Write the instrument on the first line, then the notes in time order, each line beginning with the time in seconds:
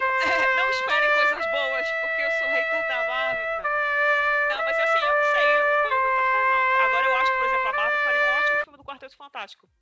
trumpet
0.00 C5
0.89 D5
1.39 E5
3.63 D5
4.58 E5
5.01 D5
5.90 C5
7.72 D5